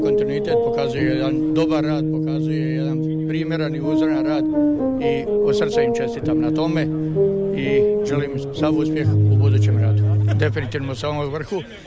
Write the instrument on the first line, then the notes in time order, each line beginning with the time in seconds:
tuba
0.00 G#3
0.49 A#3
0.97 D#3
3.82 D#4
4.52 D4
4.78 C4
5.01 A#3
5.25 G#3
5.72 A#3
6.22 D#3
7.14 G3
7.64 G#3
8.08 C#3
8.57 D#3
9.03 G#2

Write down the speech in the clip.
kontinuitet, pokazuje jedan dobar rad, pokazuje jedan primjeran i uzoran rad i od srca im čestitam na tome i želim sav uspjeh u budućem radu. Definitivno sa ovom vrhu,